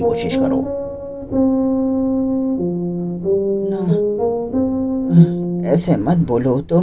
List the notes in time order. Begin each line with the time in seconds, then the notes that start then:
0.00 A#3
0.30 C4
0.62 C#4
1.32 C4
2.57 F3
3.23 G3
3.87 G#3
4.18 A#3
4.52 C4
5.15 F3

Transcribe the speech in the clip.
कोशिश करो। ना। ऐसे मत बोलो। तो